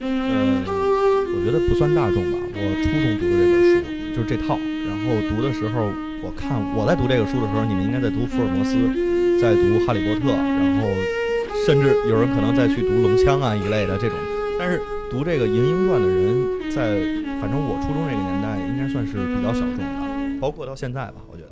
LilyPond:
\new Staff \with { instrumentName = "viola" } { \time 4/4 \tempo 4 = 94 c'4 g'4 f'2 | dis'4 f'4 dis'2~ | dis'2 cis'2~ | cis'4 c'4 f'4. dis'8 |
cis'4 ais'4 gis'4 cis'4 | fis'4 gis'2. | fis'2 dis'4 cis'4~ | cis'2 b4 cis'4 | }